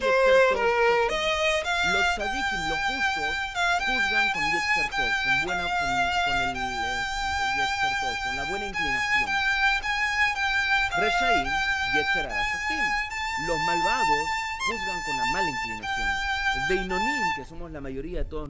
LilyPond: \new Staff \with { instrumentName = "violin" } { \time 4/4 \tempo 4 = 110 c''4 ais'4 dis''4 f''4 | g''2~ g''8 f''8 g''4 | gis''4 g''4 f''2 | g''1 |
gis''4 g''4 gis''4 g''4 | f''4 g''4. gis''4. | a''2~ a''8. c'''16 a''4~ | a''4 g''2 a''4 | }